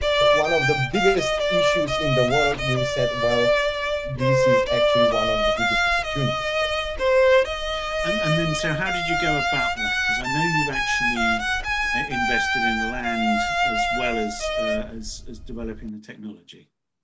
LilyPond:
\new Staff \with { instrumentName = "violin" } { \time 4/4 \tempo 4 = 129 d''4 g''4 f''8 dis''8 d''4 | dis''4 f''8 dis''8 d''2~ | d''4 c''4 d''4 dis''4 | f''4 dis''2 c''4 |
dis''2. f''4~ | f''4 fis''4 a''4 gis''4 | f''8 fis''8 gis''4 g''2 | f''2. dis''4 | }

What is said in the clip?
One of the biggest issues in the world, we said, well, this is actually one of the biggest opportunities for us. And, and then, so how did you go about that? Because I know you've actually uh, invested in land as well as uh, as, as developing the technology.